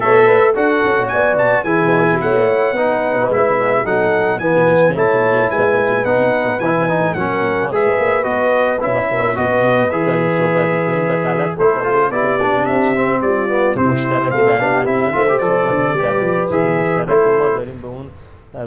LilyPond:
<<
  \new Staff \with { instrumentName = "trumpet" } { \time 4/4 \tempo 4 = 109 e''4 fis''4 gis''8 a''8 gis''4 | fis''2 e''4 fis''4 | gis''4 a''4 gis''4 fis''4 | gis''4 fis''4 e''4 dis''4 |
e''4 dis''4 e''2~ | e''4 c''4 d''4 e''4 | d''4 c''4 f''4 e''4 | d''2 e''4 c''4 | }
  \new Staff \with { instrumentName = "horn" } { \time 4/4 cis''8 b'8 a'4 d''4 gis'4 | cis''4 b'2 a'4 | b'4 cis''4 b'2~ | b'4 ais'4 b'2~ |
b'8 ais'8 b'2.~ | b'4 a'4 g'2 | f'4 e'4 a'8 g'4 c''8~ | c''4 b'2 a'4 | }
  \new Staff \with { instrumentName = "trombone" } { \time 4/4 a'4 fis'2 e'4~ | e'4 dis'4 e'4 dis'4 | b4 e'2 dis'4 | e'8 dis'8 cis'4 gis'4 fis'4 |
e'4 fis'4 gis'2~ | gis'4 e'8 f'8 e'8 d'4 c'8~ | c'8 b8 c'4. d'8 e'8 f'16 g'16 | a'4 g'4 gis'4 e'4 | }
  \new Staff \with { instrumentName = "tuba" } { \time 4/4 a4 d'8 cis'8 b4 e4 | a4 b4 gis4 fis4 | e4 a4 gis4 b4 | e4 fis4 gis8 ais8 b4 |
cis'4 b4 e2~ | e4 a4 b4 c'4 | g4 c4 a8 b8 c'8 a8 | f8 d8 g8 f8 e4 a4 | }
>>